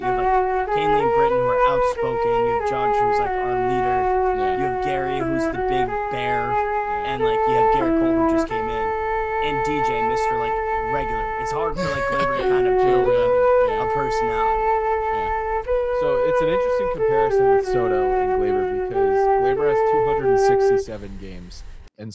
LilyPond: \new Staff \with { instrumentName = "flute" } { \time 4/4 \tempo 4 = 92 fis'4 gis'8 ais'8 b'4 ais'4 | gis'4 fis'2. | e'8 fis'8 gis'2 a'4 | e'4 a'2.~ |
a'2 cis''4 fis'4 | b'4 a'2. | b'2 a'8 g'8 fis'4~ | fis'4 g'4 a'4 g'4 | }